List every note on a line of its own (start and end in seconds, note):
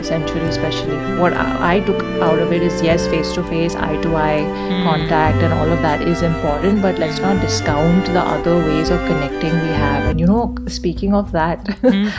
0.00 0.84 B3
0.00 0.85 D4
0.00 1.69 G4
0.00 0.87 D5
0.84 1.69 C4
0.84 1.70 C4
0.84 1.70 E5
1.69 3.37 F#3
1.69 2.53 A3
1.69 3.36 A4
1.69 2.54 D5
2.53 5.06 D4
2.53 3.38 C5
3.36 5.06 G3
3.36 6.74 G4
3.36 5.06 B4
5.06 5.91 C4
5.06 7.57 C4
5.06 6.75 E5
5.92 6.76 A#3
6.75 7.60 A3
6.75 7.61 A4
6.75 8.44 F5
7.57 8.45 B3
7.57 8.42 D4
7.57 10.12 G4
8.45 9.30 C4
8.45 9.31 C4
8.45 8.87 E5
8.88 9.31 F5
9.30 10.12 B3
9.30 10.12 D4
9.30 10.12 G5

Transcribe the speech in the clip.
century especially what I, I took out of it is yes face to face eye to eye Hmm. contact and all of that is important but let's not discount the other ways of connecting we have and you know speaking of that Hmm.